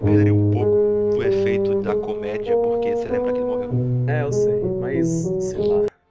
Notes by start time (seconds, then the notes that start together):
0.01 G#2
0.59 G#3
1.22 G3
1.85 G#3
2.46 A#3
3.09 B3
3.70 B2
4.30 G#3
4.62 F#3
4.93 E3
5.23 F#3
5.57 G#3